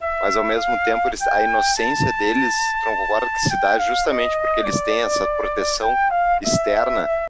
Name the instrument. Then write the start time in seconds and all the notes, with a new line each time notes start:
flute
0.00 E5
0.55 F5
1.19 G5
1.75 A5
3.50 G5
3.78 F5
4.08 D#5
4.63 D5
5.81 G5
6.10 F5
6.42 E5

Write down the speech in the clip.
Mas ao mesmo tempo, eles, a inocência deles, tu não concorda que se dá justamente porque eles têm essa proteção externa